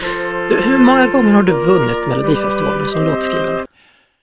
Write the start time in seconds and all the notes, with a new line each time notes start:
0.00 F3 F4 A4 C5
1.45 A#3 A#4 D5
2.20 G3 G4 B4
2.90 C5 D#5
2.96 C4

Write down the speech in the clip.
Du, hur många gånger har du vunnit Melodifestivalen som låtskrivare?